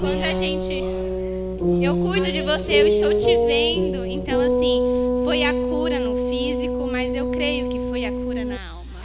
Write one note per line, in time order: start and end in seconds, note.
0.00 1.59 F#3
1.60 2.13 F3
2.13 2.67 F#3
2.68 3.21 G#3
3.22 3.74 A#3
3.74 4.27 F#3
4.29 8.57 B3